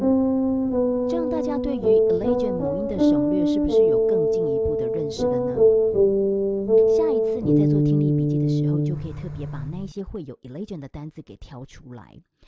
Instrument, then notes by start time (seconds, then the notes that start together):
tuba
0.00 C4
0.71 B3
1.82 A3
2.24 B3
2.59 C#4
2.98 D4
3.68 A3
5.18 B3
5.56 A3
5.94 G3
6.67 A3
7.44 D3